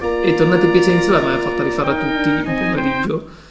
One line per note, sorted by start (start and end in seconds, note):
0.00 1.84 A#3
0.00 1.83 F4
0.00 1.84 D5
0.00 1.82 A#5
1.82 3.05 D#4
1.82 2.45 A#4
1.82 2.44 G5
1.89 2.15 D#4
2.15 2.45 D4
2.45 3.07 C4
2.45 2.76 D#5
2.45 2.76 G#5
2.76 3.07 C5
2.76 3.06 G5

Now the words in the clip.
E tornati a Piacenza l'avevamo fatta rifare a tutti un pomeriggio